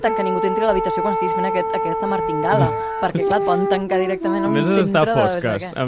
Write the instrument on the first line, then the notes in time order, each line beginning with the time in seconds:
saxophone
0.00 A4
3.14 G4
3.85 F#4
4.17 E4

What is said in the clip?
que ningú t'entri a l'habitació quan estiguis fent aquest, aquesta martingala, perquè, clar, et poden tancar directament A en més, un d'estar fosques. A